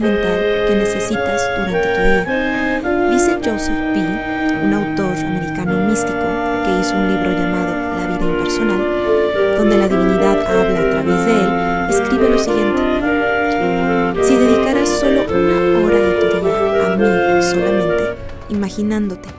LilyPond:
<<
  \new Staff \with { instrumentName = "clarinet" } { \time 4/4 \tempo 4 = 106 dis''2 f''4 g''4 | gis''4 f''4 g''2~ | g''2 f''2~ | f''2~ f''8 ais'4 d''8~ |
d''4. e''2 f''8~ | f''4. dis''8 d''8 dis''8 f''4~ | f''4 dis''4 d''4 c''4 | d''4 e''4 f''4 d''4 | }
  \new Staff \with { instrumentName = "clarinet" } { \time 4/4 c''2 cis''2 | c''4 ais'2.~ | ais'1~ | ais'2~ ais'8 f'4.~ |
f'8 ais'8 a'8 g'4 c''8 ais'8 a'8~ | a'4 g'4 f'4 ais'4~ | ais'8 a'8 g'4 f'8 g'8 a'4 | ais'4 a'8 ais'8 c''4. ais'8 | }
  \new Staff \with { instrumentName = "viola" } { \time 4/4 gis'2. ais'4 | dis'4 f'4 dis'2~ | dis'2 d'2~ | d'1~ |
d'8 g'8 f'8 e'8 d'8 c'4.~ | c'4 ais8 c'8 d'2 | c'4 ais8 c'8 d'8 dis'8 f'4~ | f'4 g'4 f'2 | }
  \new Staff \with { instrumentName = "tuba" } { \time 4/4 gis2 cis'4 ais4 | c'4 d'4 dis'2 | dis2 ais2~ | ais1 |
a8 g4 c'8 ais8 a8 g8 f8~ | f4 g8 a8 ais8 c'8 d'4 | f4 g8 a8 ais4 f4 | ais8 a8 g4 a8 f8 ais4 | }
>>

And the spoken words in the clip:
mental que necesitas durante tu día. Dice Joseph B un autor americano místico que hizo un libro llamado La vida impersonal, donde la divinidad habla a través de él, escribe lo siguiente. Si dedicaras solo una hora de tu día a mí solamente, imaginándote